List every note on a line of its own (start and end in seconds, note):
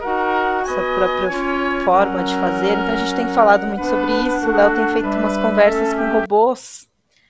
0.00 0.67 D#4
0.00 1.28 F#4
0.00 0.62 A#4
0.00 0.64 F#5
0.64 1.29 B3
0.64 1.28 D#5
0.64 1.89 G#5
1.28 1.92 C#4
1.28 1.91 F4
1.28 1.90 C#5
1.91 3.79 F#3
1.91 3.76 C#4
1.91 3.76 A#4
1.91 5.02 F#5
3.76 4.41 B3
3.76 5.64 D4
3.76 4.39 B4
4.40 5.02 A3
4.40 5.02 F#4
5.02 5.65 G3
5.02 5.64 B4
5.02 6.26 E5
5.64 6.26 A3
5.64 6.26 C#4
5.64 5.96 A4
5.96 6.26 G4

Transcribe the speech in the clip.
nossa própria forma de fazer. Então a gente tem falado muito sobre isso. O Léo tem feito umas conversas com robôs